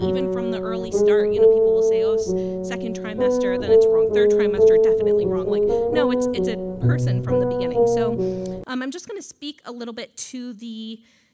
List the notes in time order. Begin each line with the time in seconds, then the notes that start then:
0.00 F#3
0.92 G#3
1.36 A3
2.26 F#3
3.18 B3
3.66 A3
4.09 G#3
4.56 A3
4.99 G#3
5.23 F#3
5.45 G#3
5.69 A#3
5.92 B3
6.35 F#3
6.82 B2
7.28 B3
7.74 A#3
8.16 F#3